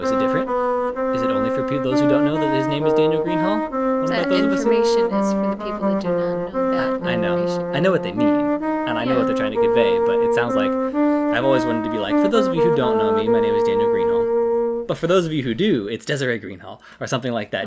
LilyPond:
\new Staff \with { instrumentName = "bassoon" } { \time 4/4 \tempo 4 = 129 c'4 b4 c'2 | d'4 dis'4 dis4 dis'4 | c'4 cis'4 ais4 g4 | gis8 g8 f4 c'4 f4~ |
f4. d'4 dis'4 c'8~ | c'8 ais2 c'4 d'8~ | d'8 dis'4. d'8 c'8 ais8 a8~ | a8 ais2.~ ais8 | }